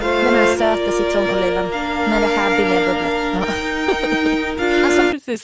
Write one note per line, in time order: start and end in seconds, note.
0.00 0.57 A3
0.00 1.73 F4
0.00 0.57 C5
0.00 0.57 F5
0.57 3.42 A#3
0.57 5.12 A#4
0.57 1.71 D5
1.71 3.42 D4
1.71 3.40 F5
3.40 4.57 D#4
3.40 4.54 G5
4.57 5.12 D4
4.57 5.12 F4
4.57 5.12 F5